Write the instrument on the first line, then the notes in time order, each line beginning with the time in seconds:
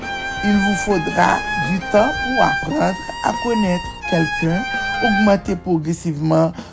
violin
0.00 G5
0.90 G#5
1.80 G5
2.69 A#5
4.01 G#5
4.49 G5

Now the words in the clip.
Il vous faudra du temps pour apprendre à connaître quelqu'un, augmenter progressivement